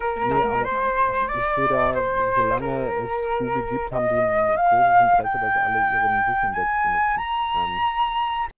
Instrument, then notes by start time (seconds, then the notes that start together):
flute
0.00 A#4
0.63 C5
1.27 D5
1.94 C5
2.60 A#4
3.91 D#5
4.56 F5
5.23 G5
6.52 G#5
7.17 A#5